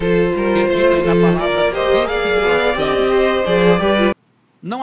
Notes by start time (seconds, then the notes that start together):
0.00 F3 F4 A4 C5
0.35 G3 A#4
0.67 A3 C5
1.02 F3 A4
1.38 A#3 A#4 D5
1.72 G4 C5 D#5
2.05 G#4 D5 F5
2.42 B3
2.74 C4 G4 D#5
3.11 C5
3.45 F3 G#4 D5
3.79 G3 G4 B4
3.98 F4